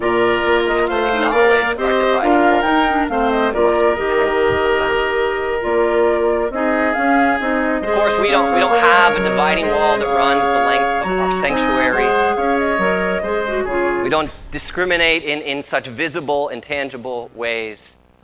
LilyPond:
<<
  \new Staff \with { instrumentName = "flute" } { \time 4/4 \tempo 4 = 136 d''4. dis''8 f''2 | dis''4 f''4 g''4 f''8 dis''8 | d''4 dis''2.~ | dis''8. d''2 dis''4 f''16~ |
f''8. dis''2 f''4~ f''16~ | f''8. dis''2 f''4~ f''16~ | f''4 ais''4 gis''4 fis''4 | f''8 dis''2~ dis''8 cis''4 | }
  \new Staff \with { instrumentName = "oboe" } { \time 4/4 ais'2 c''4 d''4 | c''4 ais'2 c''4 | ais'1~ | ais'2~ ais'8. gis'4~ gis'16~ |
gis'4.~ gis'16 c''4 cis''4~ cis''16~ | cis''4.~ cis''16 c''4 cis''4~ cis''16~ | cis''2 dis''4 c''4 | cis''2 c''4 gis'4 | }
  \new Staff \with { instrumentName = "clarinet" } { \time 4/4 f'2~ f'8 dis'8 ais'4 | g'4 f'4 dis'8 d'8 c'4 | f'4 g'2.~ | g'8. f'2 dis'4 cis'16~ |
cis'8. dis'4 gis'2 ais'16~ | ais'4.~ ais'16 gis'2~ gis'16~ | gis'4 fis'4 dis'4 gis'4~ | gis'4 ais'4 gis'8 fis'8 f'4 | }
  \new Staff \with { instrumentName = "bassoon" } { \time 4/4 ais,4 ais4 a4 ais4 | c'4 d'4 dis'4 a4 | ais4 dis2.~ | dis8. ais2 c'4 cis'16~ |
cis'8. c'4 gis4 cis'8 c'8 ais16~ | ais16 gis8 fis4 gis4 cis4~ cis16~ | cis4 fis4 c'4 gis4 | cis'4 fis4 gis4 cis4 | }
>>